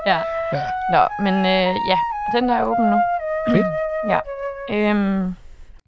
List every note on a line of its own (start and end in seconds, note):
0.00 0.53 E5
0.53 1.06 F#5
1.08 1.61 G#5
1.64 2.11 A#5
2.11 2.38 G#5
2.40 2.66 F#5
2.69 3.18 F5
3.18 4.24 D#5
4.24 4.77 C#5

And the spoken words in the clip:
Ja. Ja. Nå, men øh, ja, og den der er åben nu. Fedt. ja. Øhm,